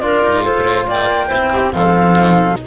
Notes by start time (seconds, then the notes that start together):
0.00 D4 F4 A#4 D5
0.23 D#4
0.43 F4 A4 C5
0.87 A#3 D5 G5
1.28 C4 E4 C5
1.52 G4
1.72 F3 C4 A4 F5